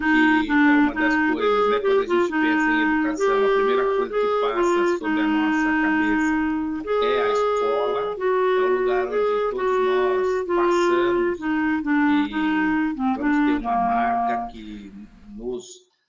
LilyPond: \new Staff \with { instrumentName = "clarinet" } { \time 4/4 \tempo 4 = 132 dis'4 d'4 dis'4 gis'4 | g'8 f'8 dis'2 g'4~ | g'4 gis'4 f'4 dis'4~ | dis'2. gis'4~ |
gis'2 fis'2 | gis'4 fis'2 f'4~ | f'4 dis'4 d'4 dis'4~ | dis'8 c'8 d'4 ais2 | }